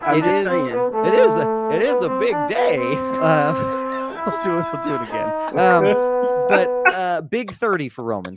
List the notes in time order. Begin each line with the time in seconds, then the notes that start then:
0.01 E4
0.21 D4
0.47 C4
0.71 B3
0.91 A3
1.84 B3
2.05 C4
2.30 D4
2.53 B3
2.75 C4
4.15 E4
5.10 D#4
5.53 B3